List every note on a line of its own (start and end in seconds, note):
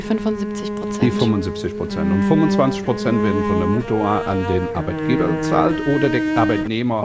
0.02 1.89 G#3
1.89 2.84 G3
2.85 3.81 G#3
3.81 4.76 A#3
4.77 5.70 D#3
5.70 6.65 D#4